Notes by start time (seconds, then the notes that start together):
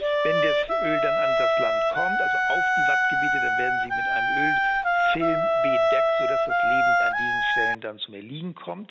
0.00 D5
0.68 E5
1.93 F#5
3.89 G5
4.83 F5
5.19 E5
6.48 F5
7.12 G#5